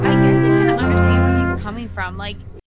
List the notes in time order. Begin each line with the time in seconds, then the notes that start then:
0.00 C3 G3 E4 G4
0.42 G#3
0.62 A#3
0.77 F2 G#3 C4 F4